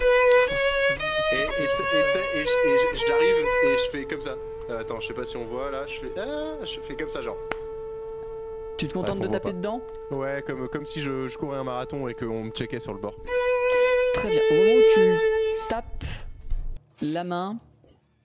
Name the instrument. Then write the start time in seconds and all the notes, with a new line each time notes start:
violin
0.00 B4
0.47 C#5
0.99 D#5
1.50 C#5
2.44 B4
2.98 A#4
3.43 B4
3.91 A4
13.27 B4
14.27 A4